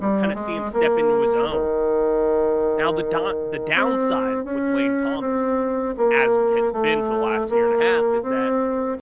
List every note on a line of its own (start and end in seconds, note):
0.00 0.34 G3
0.34 0.71 G#3
0.72 1.47 A#3
1.50 3.73 D#3
3.73 4.44 C4
4.44 5.19 C#4
5.19 5.94 C4
5.97 6.72 A#3
6.72 7.47 A3
7.49 8.22 A#3
8.22 8.97 C4